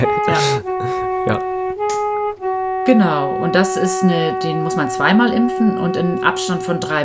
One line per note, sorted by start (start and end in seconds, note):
0.01 0.60 G#4
0.61 1.75 F#4
1.75 2.33 G#4
2.36 6.97 F#4